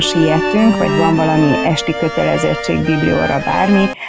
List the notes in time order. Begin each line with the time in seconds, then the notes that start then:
0.00 D4 F#4 D5 A5
0.57 G3 G4 A#5
0.87 E5
1.12 A3 C4 D#5 A5
1.69 A#3 A#4 D5 F5
2.83 D#4 D#5 G5
3.11 D4
3.40 C4 C5 G#5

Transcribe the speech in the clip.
sietünk, vagy van valami esti kötelezettség, biblióra, bármi,